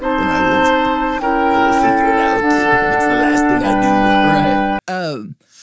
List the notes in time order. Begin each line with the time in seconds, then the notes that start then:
0.00 C4 D#4 C5 A5
1.19 C#4 E4 A#4 G5
1.81 A4
2.40 D4 F#5
3.62 G3 B4 G5